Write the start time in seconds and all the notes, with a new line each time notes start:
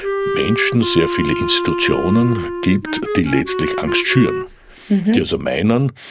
0.00 G4
0.79 F4
2.82 D#4
3.02 G#4
3.22 C#4
3.43 F#4
3.83 F4
4.05 F#4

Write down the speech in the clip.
Menschen, sehr viele Institutionen gibt, die letztlich Angst schüren mhm. die also meinen,